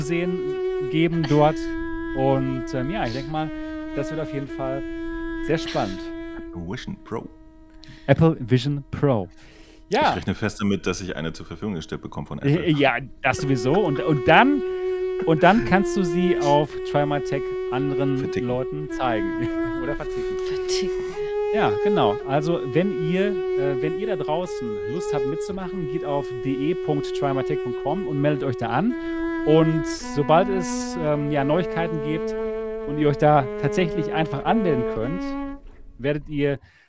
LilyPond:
\new Staff \with { instrumentName = "viola" } { \time 4/4 \tempo 4 = 54 fis'4 e'2 dis'4 | e'2 dis'2~ | dis'1 | fis'2 f'4 fis'4~ |
fis'4 e'4 fis'4 gis'4 | fis'2 gis'4 fis'4~ | fis'2 e'4 b4 | a2 gis4 a8 cis'8 | }